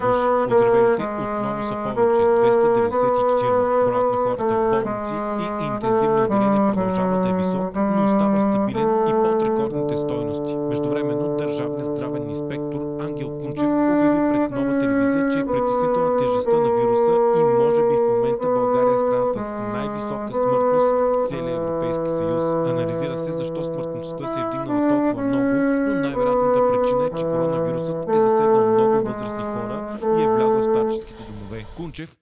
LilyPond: \new Staff \with { instrumentName = "bassoon" } { \time 4/4 \tempo 4 = 62 b8 ais8 gis4 ais4 b4~ | b8 a8 gis4 a8 g8 fis4 | g4 a4 d2~ | d2 d'4 cis'4 |
b4 ais2 b4 | gis4 b4 e2~ | e4 e'8 d'8 cis'4 b4 | e4 a4 gis4 a4 | }